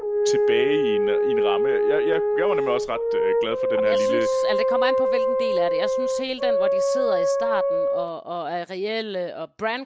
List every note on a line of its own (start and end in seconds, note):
0.00 2.88 G#4
2.91 3.49 A#4
3.49 6.37 C5
6.37 8.08 C#5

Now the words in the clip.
tilbage i en, i en ramme. Jeg, jeg, jeg var nemlig også ret øh, glad for den her jeg lille... synes, altså det kommer an på, hvilken del af det. Jeg synes hele den, hvor de sidder i starten og, og er reelle, og Brand